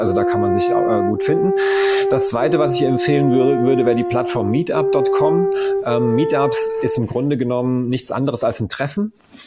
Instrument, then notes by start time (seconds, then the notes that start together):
horn
0.00 F4
1.14 G4
2.36 F4
4.72 G4
5.87 A4